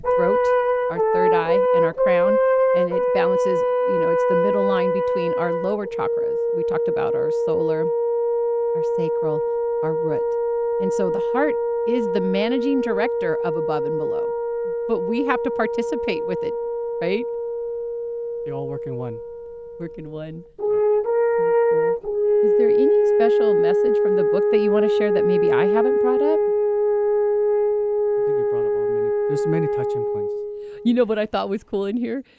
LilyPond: \new Staff \with { instrumentName = "horn" } { \time 4/4 \tempo 4 = 62 b'4 a'8 b'8 c''4 b'4~ | b'2 ais'2~ | ais'1~ | ais'1~ |
ais'1~ | ais'4~ ais'16 gis'8 ais'4 gis'4~ gis'16~ | gis'1~ | gis'1 | }